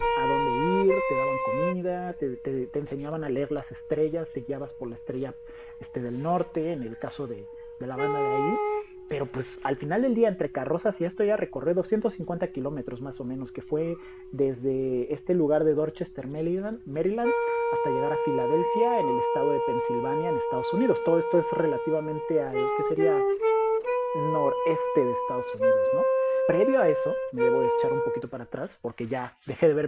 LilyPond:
\new Staff \with { instrumentName = "saxophone" } { \time 4/4 \tempo 4 = 68 ais'4 c''4 ais'2~ | ais'1~ | ais'4 gis'4 fis'2~ | fis'1~ |
fis'2.~ fis'8 ais'8~ | ais'1~ | ais'4. gis'8 g'8 a'8 b'4~ | b'4 c''2 ais'4 | }